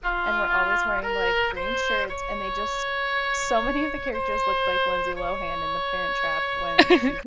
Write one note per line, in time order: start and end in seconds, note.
0.03 1.02 F4
1.02 1.54 A#4
1.55 2.07 C5
2.08 4.13 C#5
4.13 5.15 C5
5.15 7.22 C#5